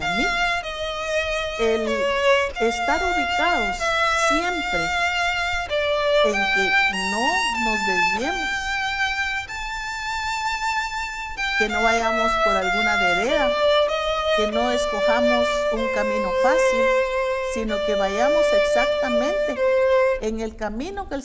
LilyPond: \new Staff \with { instrumentName = "violin" } { \time 4/4 \tempo 4 = 95 f''4 dis''2 cis''4 | f''2 e''4 f''4~ | f''4 d''4 g''4 ais''4 | a''4 g''2 a''4~ |
a''2 g''8 f''8 e''4 | f''4 d''4 dis''4 d''4~ | d''4 c''2. | d''2. c''4 | }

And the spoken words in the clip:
a mí, el estar ubicados siempre en que no nos desviemos, que no vayamos por alguna vereda, que no escojamos un camino fácil, sino que vayamos exactamente en el camino que el